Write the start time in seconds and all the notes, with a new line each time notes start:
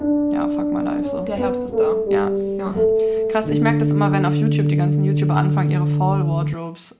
0.00 D4
1.02 C#4
1.37 B3
1.72 A3
2.05 G3
2.75 A3
3.44 D3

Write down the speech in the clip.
Ja, fuck my life so. der Herbst ist da. Ja. Ja. Mhm. Krass, ich merke das immer, wenn auf YouTube die ganzen YouTuber anfangen, ihre Fall-Wardrobes.